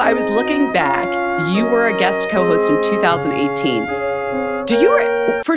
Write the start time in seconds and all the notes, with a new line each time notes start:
0.00 C4 D#4 G#4 D#5
0.33 F#4
0.74 C#4 F4 F5
1.53 F#3 A#4 D#5
2.31 G#3 C4 G#4
3.09 C#3 C#4 F5
3.87 C#4 G#4 C#5
4.31 C4
4.68 A#3 A#4 G5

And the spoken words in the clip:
I was looking back. You were a guest co host in 2018. Do you, for